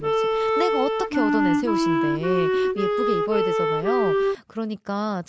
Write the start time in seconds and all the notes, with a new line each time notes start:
0.00 A4
1.10 D4
1.63 E4
2.20 F#4
2.74 G#4
3.28 A4
3.82 G4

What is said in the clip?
말이지. 내가 어떻게 얻어낸 새 옷인데 예쁘게 입어야 되잖아요. 그러니까